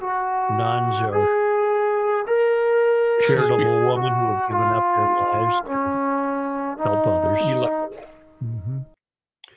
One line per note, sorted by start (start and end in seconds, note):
0.00 1.12 F#4
1.12 2.25 G#4
2.26 3.38 A#4
3.38 3.94 G#4
3.95 4.51 F#4
4.51 5.64 F4
5.64 6.77 C#4
6.77 7.90 D#4